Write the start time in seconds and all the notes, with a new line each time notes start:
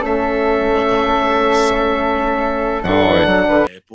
0.00 A3 C#4 A4 E5
2.83 D3 D4 F#5
3.05 E3
3.26 F#3
3.47 D3 B4